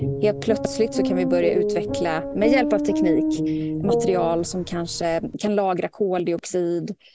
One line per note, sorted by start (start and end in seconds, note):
0.00 0.48 C#3
0.48 0.93 C#4
0.93 1.40 C4
1.40 1.88 G#3
1.88 2.36 C#4
2.41 2.89 D4
2.89 3.34 D#4
3.34 3.82 D#3
3.86 4.34 A#3